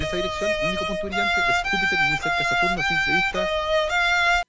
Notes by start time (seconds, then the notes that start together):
0.00 D#5
1.11 F5
1.63 G5
2.22 F5
2.76 G5
3.34 D#5
3.89 F5